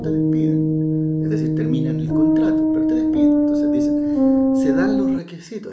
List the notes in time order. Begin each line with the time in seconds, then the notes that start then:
0.00 D#3
2.09 D#4
3.15 D4
4.14 C4